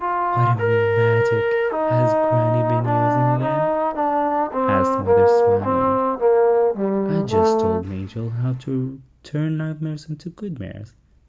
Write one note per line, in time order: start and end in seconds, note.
0.00 0.56 F4
0.59 1.71 A#4
1.71 2.83 D#4
2.83 3.40 D4
3.40 3.94 D#4
3.94 4.50 D4
4.52 5.04 C4
5.04 5.60 A#3
5.63 6.18 C4
6.18 6.74 A#3
6.74 7.27 G3
7.27 7.84 A3